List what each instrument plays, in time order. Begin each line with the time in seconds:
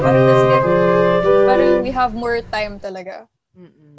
0.00 tuba C3, viola G4, flute C5, clarinet D#5
0.61 tuba F3, viola G#4, clarinet D5
1.22 tuba G3, viola G4, flute B4
1.53 viola F4